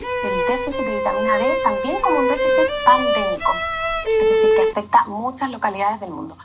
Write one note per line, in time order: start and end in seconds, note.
0.02 0.69 B4
0.70 2.02 C5
2.02 2.36 B4
2.36 2.68 C5
2.68 3.36 D5
3.40 4.05 E5
4.05 4.72 A4